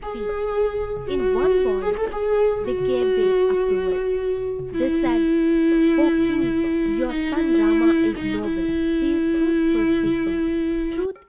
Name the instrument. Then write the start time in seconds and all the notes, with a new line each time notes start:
viola
0.02 G#4
1.07 F#4
1.82 G#4
1.97 A4
2.12 G#4
2.64 F#4
4.73 E4
7.09 D#4
7.34 E4
8.16 D#4
8.43 E4